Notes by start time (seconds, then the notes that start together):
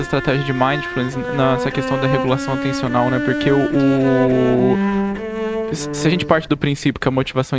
0.00 F4
1.12 B3
1.71 C4
2.28 C#4
2.87 D4
3.74 C#4
4.01 B3
4.31 A3
4.57 G3
5.17 A3
5.75 D3